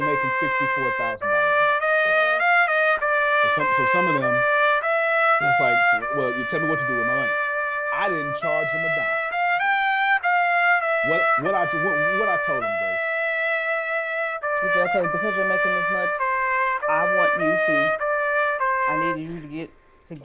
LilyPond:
\new Staff \with { instrumentName = "trumpet" } { \time 4/4 \tempo 4 = 100 c''2 d''4 dis''4 | f''8 dis''8 d''4 c''4 d''4 | e''4 f''4 d''2~ | d''2 e''4. f''8 |
g''4 f''4 e''4 d''4~ | d''4 e''2. | d''8. f''16 d''2 c''4 | d''4 dis''4 d''4 c''4 | }